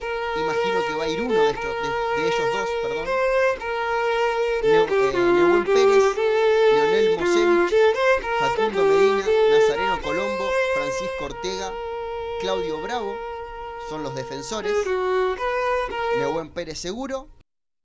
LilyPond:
\new Staff \with { instrumentName = "violin" } { \time 4/4 \tempo 4 = 117 ais'2~ ais'8 a'8 ais'4~ | ais'2 c''4 ais'4~ | ais'4 a'8 g'8 f'4 g'4 | a'2 f'4 a'8 c''8 |
ais'8. a'16 g'4 a'4 ais'8 c''8~ | c''2 ais'2~ | ais'1~ | ais'8 gis'8 fis'4 b'4 ais'4 | }